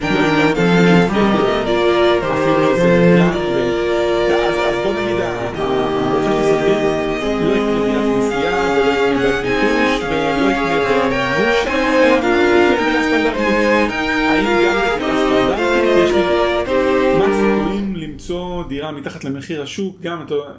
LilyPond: <<
  \new Staff \with { instrumentName = "violin" } { \time 4/4 \tempo 4 = 108 g''4 f''4 dis''4 d''4 | c''2 d''2~ | d''2 dis''2~ | dis''2. f''4~ |
f''8 fis''8 gis''4 f''2 | g''4 gis''4 f''4 g''4 | gis''4 g''4 f''4 dis''4 | f''8 dis''8 d''4 c''4 ais'4 | }
  \new Staff \with { instrumentName = "violin" } { \time 4/4 ais'4 a'4 ais'2~ | ais'4 a'4 ais'2~ | ais'2 g'2~ | g'4 gis'2.~ |
gis'2. cis''4~ | cis''4 c''4 ais'2 | c''4 ais'2 dis'4 | c''4 ais'4 g'2 | }
  \new Staff \with { instrumentName = "viola" } { \time 4/4 d'4 c'4 g'4 f'4 | g'4 f'2.~ | f'2 ais2~ | ais4 c'2 cis'4~ |
cis'4 dis'4 cis'4 gis'4 | ais'4 dis'4 f'4 dis'4~ | dis'2 f'8 g'16 gis'16 g'4 | f'2 dis'4 d'4 | }
  \new Staff \with { instrumentName = "cello" } { \time 4/4 dis4 f4 g8 a8 ais4 | dis4 f4 ais2~ | ais4 ais,4 dis2~ | dis4 gis2 cis'4~ |
cis'4 c'4 cis'4. c'8 | ais4 c'4 d'4 dis'4 | gis4 dis'4 ais4 c'4 | a4 ais4 c'4 g4 | }
>>